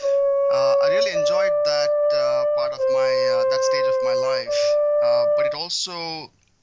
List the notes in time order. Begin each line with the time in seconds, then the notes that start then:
0.00 C#5
1.12 D5
2.77 C5
4.46 D5